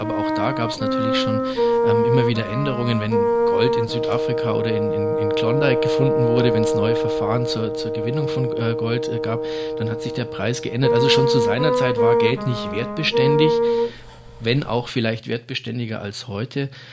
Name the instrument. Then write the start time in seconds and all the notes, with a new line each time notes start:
bassoon
0.00 D#4
0.78 C4
1.55 A#3
2.33 G#3
3.09 A#3
3.86 D#3
10.81 A#3
11.55 B3
11.95 A#3
12.35 G#3
13.10 A#3